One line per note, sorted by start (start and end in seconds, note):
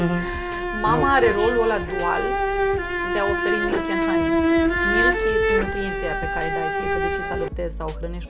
0.00 1.87 F4
1.88 2.77 G4
2.77 3.71 F4
3.75 4.69 E4
4.69 5.13 F4
5.13 5.60 A4
5.62 7.48 G4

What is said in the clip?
Mama No are pressure. rolul ăla dual de a oferi milk and honey. Milk sunt nutrienții aia pe care îi dai, fie că decizi să alăptezi sau hrănești